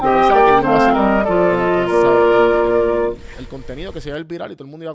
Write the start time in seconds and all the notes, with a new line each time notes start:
0.00 C4 G4 D#5 G5
0.32 A#3 D5
0.59 A3 C4 C5
0.65 F5
0.93 G3 A#4 D#5
1.24 F3 F4 A4 D5
1.57 D#5
1.86 A#3 A#4 D5